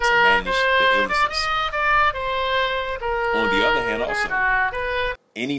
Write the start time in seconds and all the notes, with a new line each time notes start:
0.00 A#4
0.45 C5
1.09 D5
1.29 D#5
1.72 D5
2.13 C5
3.01 A#4
4.07 G#4
4.29 F#4
4.72 B4